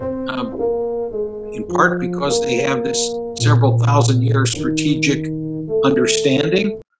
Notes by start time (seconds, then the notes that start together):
0.00 C4
0.58 A#3
1.11 G#3
1.68 F3
2.27 A#3
3.40 A#2
4.55 D#3
5.67 A3